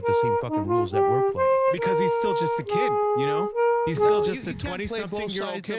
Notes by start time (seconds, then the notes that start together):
0.00 A#4
0.46 D#4
0.65 F4
0.90 G4
1.35 C5
1.76 A#4
2.65 G#4
3.52 A#4
3.94 G#4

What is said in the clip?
the same fucking rules that we're playing? Because he's still just a kid, you know. He's still No, just you- a you twenty-something-year-old kid.